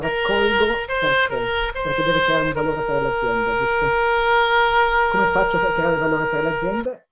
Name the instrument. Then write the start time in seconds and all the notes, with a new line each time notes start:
oboe
0.02 A#4
0.88 C5
1.29 A#4
1.75 C5
2.55 A#4